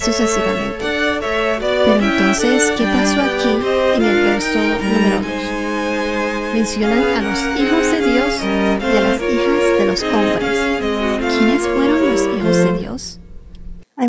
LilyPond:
<<
  \new Staff \with { instrumentName = "violin" } { \time 4/4 \tempo 4 = 150 e''2 fis''4 e''4 | d''4 g''4 fis''4 g''4~ | g''4 dis''4 f''4 g''4 | ais''4 gis''2.~ |
gis''4 f''4 fis''2 | f''4 dis''4 f''4 cis''4~ | cis''4 dis''4 f''4 dis''4 | f''4 cis''2 c''4 | }
  \new Staff \with { instrumentName = "violin" } { \time 4/4 cis''2 d''4 cis''4 | d''4 e''4 d''2~ | d''4 c''4 ais'2~ | ais'4 c''2.~ |
c''4 gis'4 ais'4 gis'4~ | gis'4 ais'4 c''4 ais'4~ | ais'4 gis'2~ gis'8 fis'8 | f'2 e'4 f'4 | }
  \new Staff \with { instrumentName = "viola" } { \time 4/4 a'1 | fis'4 e'4 a'4 d'4 | g'2 f'4 dis'4~ | dis'1~ |
dis'4 cis'2 dis'4 | cis'2 c'4 f'4~ | f'4 dis'4 cis'4 c'4~ | c'4 ais4 g4 a4 | }
  \new Staff \with { instrumentName = "cello" } { \time 4/4 a2 d'4 a4 | b4 cis'4 d'4 g4 | b4 c'4 d'4 dis'4 | g4 gis2.~ |
gis4 cis'8 b8 ais4 c'4 | cis'4 g4 a4 ais4~ | ais4 c'4 cis'4 gis4 | a4 ais2 f4 | }
>>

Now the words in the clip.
sucesivamente. Pero entonces, ¿qué pasó aquí en el verso número 2? Mencionan a los hijos de Dios y a las hijas de los hombres. ¿Quiénes fueron los hijos de Dios? Hay